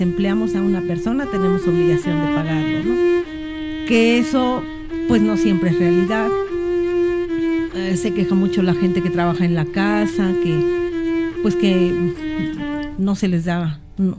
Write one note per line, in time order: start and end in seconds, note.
0.01 1.22 F4
1.23 1.61 G4
1.61 2.02 F4
2.03 2.43 D4
2.43 2.83 D#4
2.83 3.24 F4
3.25 4.87 D#4
4.90 5.70 E4
5.70 6.07 F4
6.07 6.47 G4
6.49 7.28 F4
7.28 7.68 E4
7.72 9.74 F4
9.74 10.12 E4
10.12 10.92 F4
10.92 11.32 E4
11.34 12.15 F4
12.16 12.56 D#4
12.57 12.98 D4